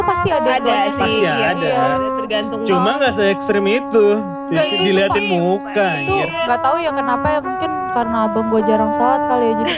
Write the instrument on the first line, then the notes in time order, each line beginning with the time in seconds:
trombone
0.00 F4
0.30 D#4
0.57 C#4
1.74 C4
2.29 C#4
6.29 E4
6.87 C#4
7.43 F#4
8.01 E4
8.59 D4